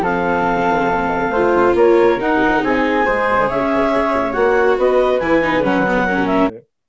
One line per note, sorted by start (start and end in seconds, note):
0.00 1.28 F3
0.00 1.32 C4
0.00 1.31 A4
0.00 1.76 F5
1.28 1.71 A3
1.28 1.74 C5
1.35 2.19 F4
1.74 2.18 A#3
1.74 2.62 A#4
1.74 2.21 C#5
2.19 3.05 D#4
2.19 2.62 D#4
2.19 2.64 F#5
2.62 3.06 C4
2.62 3.05 G#4
2.62 3.49 G#5
3.05 3.49 G#3
3.05 4.33 G#4
3.05 3.47 C5
3.47 4.35 C#4
3.47 4.77 C#5
3.47 4.32 E5
4.32 4.77 A#3
4.32 5.19 F#4
4.32 4.75 F#5
4.77 5.20 B3
4.77 6.06 B4
4.77 5.19 D#5
5.19 5.63 E3
5.19 5.42 E4
5.19 5.62 G#5
5.42 5.62 D#4
5.62 6.50 F#3
5.62 5.84 C#4
5.62 6.26 F#5
5.86 6.08 B3
6.06 6.50 C#4
6.06 6.49 A#4
6.26 6.48 E5